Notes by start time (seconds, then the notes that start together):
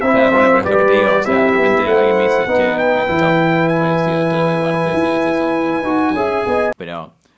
0.00 C4 E4 C5 E5
0.31 F4
0.62 G3 G4 B4 D5
1.23 C4 E4 G4 E5
1.56 B3
1.84 A3 C5 F#5
2.46 B3 D#4 B4
2.78 G5
3.07 E3 E4
3.68 G#5
4.93 E4
5.83 D#4 F#4
6.13 C#4 G#4 E5
6.46 B3 D#5